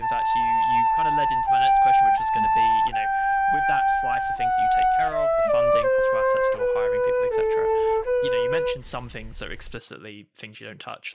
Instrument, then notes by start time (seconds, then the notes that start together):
flute
0.00 A5
1.46 G5
2.16 A5
2.91 G5
4.36 F#5
5.11 E5
5.47 D5
5.82 C5
6.57 B4
7.30 A4
8.04 B4